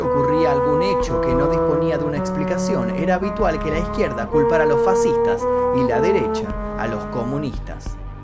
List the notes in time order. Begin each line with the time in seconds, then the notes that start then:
0.00 B3
1.06 E3
2.14 F#3
3.20 G#3
4.31 A#3
5.38 B3
5.89 A3
6.41 G#3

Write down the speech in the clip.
ocurría algún hecho que no disponía de una explicación, era habitual que la izquierda culpara a los fascistas y la derecha a los comunistas.